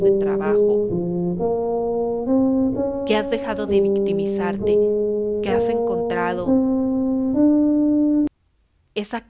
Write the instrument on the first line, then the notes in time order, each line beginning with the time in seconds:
tuba
0.00 G3
0.43 G#3
0.90 F3
1.39 A#3
2.26 C4
2.75 C#4
3.67 G3
4.61 G#3
5.48 A#3
6.45 C4
7.33 D4